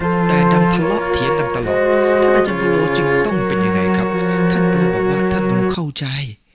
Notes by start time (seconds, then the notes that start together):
0.00 F3 F4 A4 C5
0.80 A#3 A#4 C#5
1.63 G#3 F#4 C5 D#5
2.44 C#3 F4 G#4 C#5
3.28 F#3 F#4 A#4
4.11 F3
4.93 F#3